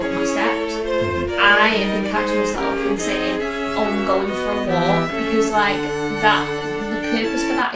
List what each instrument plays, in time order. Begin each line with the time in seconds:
0.00 cello C#4, viola E4, violin G#4 C#5
0.41 cello A3, violin A4
0.82 viola F4, violin C5
1.25 cello A#3, violin A#4 D5
1.49 cello G#3
1.70 cello G3, viola D#4, violin D#5
2.03 violin D5
2.11 cello G#3, violin G#4 C5
2.55 cello A#3, viola C#4, violin G4 A#4
2.78 violin G#4
2.95 cello C4, viola D#4, violin G#4 D#5
3.39 viola C#4, cello C#4, violin E5
3.83 cello A#3, violin F#4
4.27 cello B3, viola B3, violin D#5
4.66 cello E3, violin G4 E5
5.09 cello A3, viola C#4, violin A4
5.51 cello D3, viola D4, violin F#5
6.80 cello D4
7.02 violin G5
7.22 cello C#4, viola E4, violin A5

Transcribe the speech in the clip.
up my steps. Mm-hmm. I have been catching myself and saying, "Oh, I'm going for a walk," because like that, the purpose for that